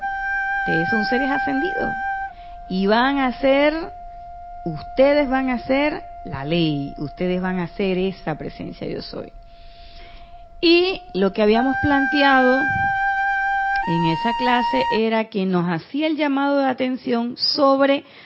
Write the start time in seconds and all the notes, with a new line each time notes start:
0.00 G5
2.29 F5
11.52 G5
13.82 A#5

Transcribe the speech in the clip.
Ustedes son seres ascendidos y van a ser, ustedes van a ser la ley, ustedes van a ser esa presencia yo soy. Y lo que habíamos planteado en esa clase era que nos hacía el llamado de atención sobre